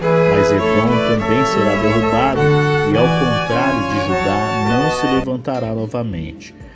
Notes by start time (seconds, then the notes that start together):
0.00 E3 E4 G#4 B4
0.57 A3 A4 C#5
0.87 B4 D5
1.19 A4 C#5 E5
1.51 G3
1.74 A3 E4
2.01 A4
2.34 D3 F#4 A4 F#5
2.94 E3 D5 G#5
3.46 C#4 F4 C#5
4.06 F#3 F#4 A5
4.67 B3 D#5